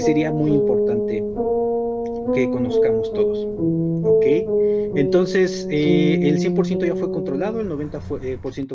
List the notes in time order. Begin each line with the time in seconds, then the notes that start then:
0.00 A#3
0.45 G#3
1.36 A#3
2.25 B3
2.68 A3
3.11 G#3
3.58 E3
4.02 A3
4.46 G#3
4.92 F#3
5.84 F3
6.70 F#3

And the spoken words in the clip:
sería muy importante que conozcamos todos, ¿ok? Entonces, eh, el 100% ya fue controlado, el 90%